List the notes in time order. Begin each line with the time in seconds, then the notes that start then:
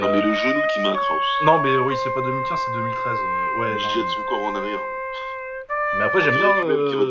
0.00 D#5
0.94 C#5
1.89 C5
5.68 D5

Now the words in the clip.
mais le genou qui met Kraus. Non, mais oui, c'est pas 2015, c'est 2013. ouais, il jette son corps en arrière. Mais après, j'aime bien.